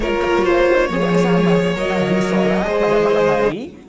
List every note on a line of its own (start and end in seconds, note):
0.00 0.89 A#3
0.00 0.90 F4
0.00 0.44 A#4
0.00 1.76 C#5
0.44 0.87 C5
0.87 1.76 F3
0.87 1.74 G#4
0.87 2.63 C#5
1.74 2.63 F#3
1.74 2.62 A#4
1.74 3.52 D#5
2.63 3.51 G#3
2.63 3.51 G#4
2.63 3.52 C5